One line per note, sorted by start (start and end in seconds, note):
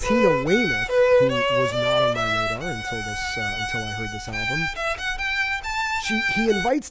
0.02 0.46 B4
0.47 0.88 F#5
0.88 1.29 B4
1.29 1.71 C#5
1.71 2.14 D5
2.14 2.57 E5
2.60 4.32 F#5
4.32 4.75 G5
4.75 4.97 E5
4.98 5.18 F#5
5.18 5.61 G5
5.63 6.03 A5
6.03 6.46 G5
6.49 6.69 F#5